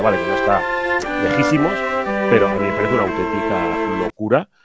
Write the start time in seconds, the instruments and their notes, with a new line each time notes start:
0.00 cello E4 G4, saxophone C5, trumpet G5
0.50 cello F4, trumpet A5
1.01 cello B3 D4, saxophone D5, trumpet G5
1.28 trumpet F5
1.54 cello C4 G4, trumpet E5
1.81 saxophone C5
2.04 cello G3, saxophone B4, trumpet D5
2.55 cello G#3 E4, trumpet E5
3.07 cello A3, saxophone A4, trumpet C5